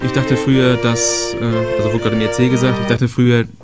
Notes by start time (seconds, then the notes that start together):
0.00 C4 D#4 G4 C5
0.24 A4
0.49 A#3 F4 A#4 D5
1.48 A3 C5
1.98 A#3 A#4 D5
2.47 G3 G4 D#5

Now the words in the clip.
Ich dachte früher, dass, äh, also wurde gerade im ERC gesagt, ich dachte früher,